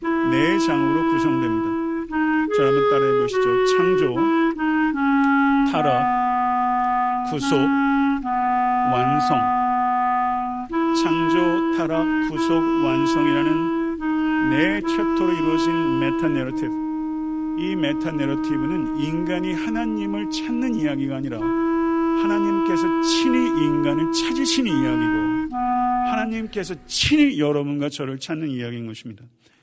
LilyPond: \new Staff \with { instrumentName = "clarinet" } { \time 4/4 \tempo 4 = 73 e'2~ e'8 dis'8 gis'4 | fis'4 e'8 dis'8 cis'4 b4~ | b4 cis'4 b2~ | b4 e'4. dis'8 e'4~ |
e'4 dis'4 e'2 | dis'1~ | dis'2 e'2~ | e'2 dis'4 b4 | }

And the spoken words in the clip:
네 장으로 구성됩니다. 자, 한번 따라해 보시죠. 창조, 타락, 구속, 완성. 창조, 타락, 구속, 완성이라는 네 chapter로 이루어진 meta narrative. 이 meta narrative는 인간이 하나님을 찾는 이야기가 아니라 하나님께서 친히 인간을 찾으시는 이야기고 하나님께서 친히 여러분과 저를 찾는 이야기인 것입니다.